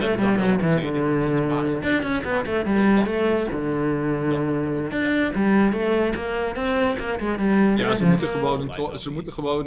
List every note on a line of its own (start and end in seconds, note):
0.00 0.18 A3
0.18 0.38 G3
0.38 0.59 F#3
0.61 0.81 E3
0.81 1.82 D3
1.82 2.02 D4
2.02 2.23 C#4
2.24 2.45 B3
2.45 2.65 A3
2.65 3.05 G3
3.05 3.47 A3
3.52 4.91 D3
4.91 5.32 D4
5.35 5.72 G3
5.72 6.13 A3
6.15 6.55 A#3
6.55 6.96 C4
6.98 7.19 A#3
7.19 7.38 G#3
7.38 7.79 G3
7.81 8.00 A3
8.00 8.18 F3
8.18 8.59 A#3